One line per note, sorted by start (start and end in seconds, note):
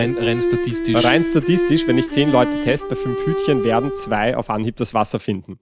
0.00 0.69 F4
0.70 1.39 E4
1.41 1.74 F4
1.74 2.08 E4
2.09 2.78 D4
2.79 4.17 G4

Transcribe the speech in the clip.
rein, rein statistisch. Rein statistisch, wenn ich zehn Leute teste bei fünf Hütchen, werden zwei auf Anhieb das Wasser finden.